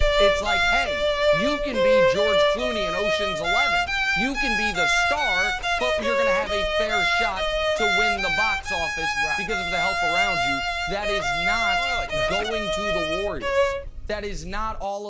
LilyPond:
\new Staff \with { instrumentName = "violin" } { \time 4/4 \tempo 4 = 139 d''4 f''4 d''2 | c''4 d''4 dis''2 | f''4 g''4 gis''4 f''4 | fis''4 f''8 dis''8 cis''4 dis''4 |
f''4 dis''4 f''4 g''4 | gis''2 f''2~ | f''4. dis''8 f''2 | dis''8 f''16 fis''16 dis''2 cis''4 | }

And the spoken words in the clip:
It's like, hey, you can be George Clooney in Ocean's Eleven. You can be the star, but you're going to have a fair shot to win the box office right. because of the help around you. That is not oh, like that. going to the Warriors. That is not all